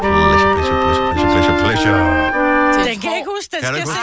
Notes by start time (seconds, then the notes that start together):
0.00 G3 G4 D5 A#5
0.56 C4 D#5 A5
1.14 D4 F4 F5
1.71 D#4 A#4 G5
2.04 C5
2.32 B3 D4 D5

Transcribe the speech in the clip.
Pleasure, pleasure, pleasure, pleasure, pleasure, pleasure. Den kan jeg ikke huske, den Kan skal huske det?